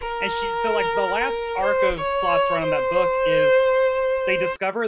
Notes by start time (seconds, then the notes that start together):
0.01 A#4
1.61 C5
1.97 C#5
2.61 C5